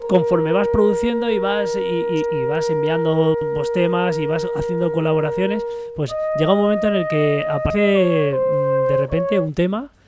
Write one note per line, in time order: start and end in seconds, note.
0.00 6.08 A#4
6.08 7.95 D#5
7.95 8.32 C#5
8.32 9.08 C5
9.08 9.46 C#5